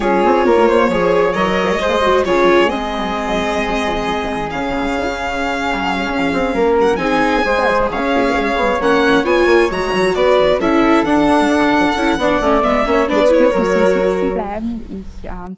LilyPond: <<
  \new Staff \with { instrumentName = "violin" } { \time 4/4 \tempo 4 = 133 cis''2. dis''4~ | dis''4 cis''4 dis''2~ | dis''2 f''2~ | f''2. fis''8 gis''8~ |
gis''4. f''2 fis''8~ | fis''8 gis''4 ais''4 d''4 e''8~ | e''8 fis''2.~ fis''8 | e''4 d''8 cis''2~ cis''8 | }
  \new Staff \with { instrumentName = "flute" } { \time 4/4 gis'4 ais'8 c''8 cis''2 | c''4 gis'2.~ | gis'1~ | gis'2~ gis'8 ais'4 gis'8~ |
gis'8 c''4 cis''2~ cis''8~ | cis''2~ cis''8 b'4 a'8~ | a'2. d''4~ | d''8 cis''8 b'4 ais'2 | }
  \new Staff \with { instrumentName = "viola" } { \time 4/4 f'2 gis'4 ais'4 | gis'8 fis'8 f'4 c'2~ | c'2 cis'2~ | cis'2.~ cis'8 dis'8~ |
dis'8 gis'2. cis'8~ | cis'8 f'4 fis'2 e'8~ | e'8 d'2 e'8 d'8 cis'8 | b8 cis'8 d'8 e'8 fis'2 | }
  \new Staff \with { instrumentName = "bassoon" } { \time 4/4 cis'8 c'8 ais4 f4 fis4 | gis4 cis4 gis2~ | gis2 cis2~ | cis4. cis'8 c'8 ais4 c'8~ |
c'8 gis4 cis'4. b8 ais8~ | ais8 b8 ais8 gis8 fis8 b4 cis'8~ | cis'8 d'2 cis'8 b8 a8 | gis8 ais8 b4 fis2 | }
>>